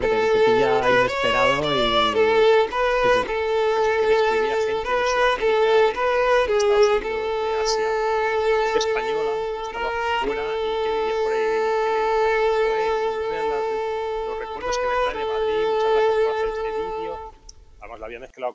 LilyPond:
\new Staff \with { instrumentName = "violin" } { \time 4/4 \tempo 4 = 111 a'4. b'8 cis''4 d''4 | a'4 b'4 a'2~ | a'4 b'4 a'4 b'4 | gis'4 a'2.~ |
a'2 ais'4 a'4~ | a'1~ | a'2. b'4 | a'1 | }